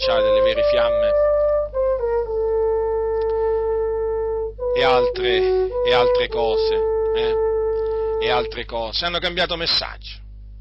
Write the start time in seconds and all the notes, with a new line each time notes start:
0.00 C5
0.54 D5
1.72 C5
1.99 A#4
2.25 A4
4.58 B4
5.13 F#4
5.70 B4
6.29 A4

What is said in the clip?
ha delle vere fiamme. E altre, e altre cose, eh? E altre cose. Hanno cambiato messaggio